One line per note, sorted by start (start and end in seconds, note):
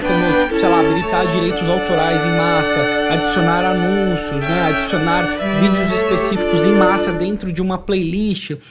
0.00 0.50 B3
0.00 0.49 D4
0.00 0.48 B4
0.00 0.52 G5
0.48 0.99 C#4
0.48 0.98 E4
0.48 0.97 A4
0.48 1.49 A5
1.01 1.49 A3
1.01 5.36 A4
1.01 1.48 C#5
1.48 4.42 D4
1.48 4.40 D5
1.48 4.40 F#5
4.40 4.91 C#4
4.40 4.88 E5
4.40 4.88 G5
4.88 5.40 D4
4.88 5.86 D5
4.88 5.37 F#5
5.36 5.89 G3
5.36 5.85 B4
5.36 6.35 E5
5.88 6.35 A3
5.88 6.11 A4
5.88 6.33 C#5
6.11 6.36 G4
6.33 7.33 D4
6.33 7.33 F4
6.33 7.31 A4
6.33 7.33 D5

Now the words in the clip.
Como, tipo, sei lá, habilitar direitos autorais em massa, adicionar anúncios, né? Adicionar vídeos específicos em massa dentro de uma playlist.